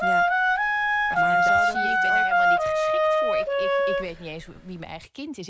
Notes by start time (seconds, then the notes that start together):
0.00 F5
0.28 F#5
0.57 G#5
1.14 F5
1.73 F#5
2.29 F5
2.58 D#5
3.46 C#5